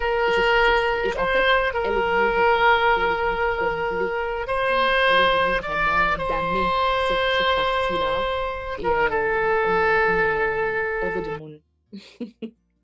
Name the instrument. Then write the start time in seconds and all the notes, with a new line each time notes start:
oboe
0.00 A#4
1.16 C5
1.73 A#4
4.47 C5
5.62 D5
6.17 C5
8.83 A#4
9.10 A4